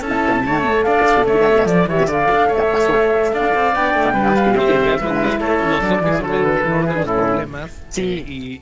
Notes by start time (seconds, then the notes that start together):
0.00 C#4 E4 A4 A5
0.44 A3 A4 C#5
0.83 D4 D5 F5
1.24 A3 C#5 E5
1.65 F3 D5
1.86 E3 G4 C#5 E5
2.06 D3 A4 D5 F5
2.30 D4
2.47 A3 C#5 E5
3.33 D4 D5 F5
3.54 C4
3.74 B3 D4 G5
3.94 A3
4.13 G3 G4 B4
4.36 F5
4.56 C4 C5 E5
4.98 G#3 E4 B4
5.39 A3 A4 C#5
5.59 C#4
5.81 F#3 D4 D5
6.01 E3 E4 G#4
6.20 D3 F#4 A4
6.26 C#5
6.43 B4
6.64 E3 E4
6.85 G#4
6.95 D4
7.03 A2 C#4 E4 A4